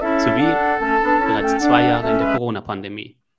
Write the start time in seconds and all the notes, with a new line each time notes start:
0.00 C#4 E4 A4 E5
0.38 D4 F#5
0.79 A3 C#4 A5
1.01 B3 D4
1.18 C#4 E4
1.38 A3 C#4 G5
1.58 D4 F#5
2.00 A3 C#4 E5
2.19 G#3 B4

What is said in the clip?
sowie bereits zwei Jahre in der Corona-Pandemie.